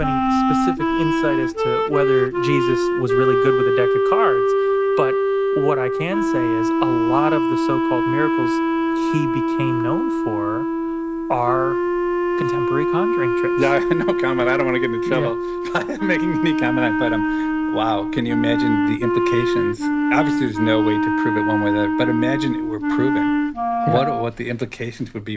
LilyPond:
\new Staff \with { instrumentName = "clarinet" } { \time 4/4 \tempo 4 = 79 c'4 e'4 a'8 g'8 f'4 | g'1 | e'1~ | e'2. f'4~ |
f'1~ | f'4 dis'2. | d'4 f'4 d'4 dis'4~ | dis'2 d'4 ais4 | }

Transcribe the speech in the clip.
any specific insight as to whether Jesus was really good with a deck of cards, but what I can say is a lot of the so called miracles he became known for are contemporary conjuring tricks. Yeah, no comment. I don't want to get into trouble yeah. by making any comment. But um, wow, can you imagine the implications? Obviously, there's no way to prove it one way or the other, but imagine it were proven. Yeah. What what the implications would be